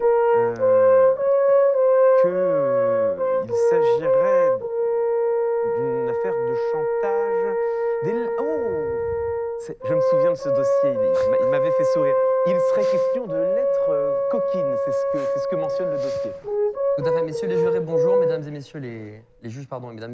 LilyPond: \new Staff \with { instrumentName = "horn" } { \time 4/4 \tempo 4 = 104 ais'4 c''4 cis''4 c''4 | cis''4. c''8 ais'4 c''4 | ais'1~ | ais'1~ |
ais'4 c''4 cis''4 c''4~ | c''2. cis''4~ | cis''1~ | cis''8 gis'8 cis''8 b'8 ais'4 b'4 | }